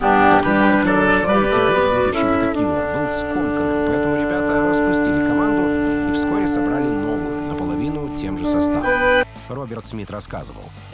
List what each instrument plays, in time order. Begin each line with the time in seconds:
0.00 bassoon G2, clarinet B3, oboe D4, flute G4
0.40 bassoon G3, clarinet D4, oboe G4, flute B4
0.84 bassoon F#3, oboe A4, flute D5
1.25 bassoon G3, clarinet G4, oboe B4
1.50 bassoon A3
1.73 bassoon B3
1.91 clarinet F#4
2.11 bassoon C#4, clarinet E4, oboe A4, flute E5
2.53 bassoon D4, clarinet D4, flute F#5
3.38 bassoon D3
8.42 bassoon D4
8.81 bassoon B3, oboe B4, flute G5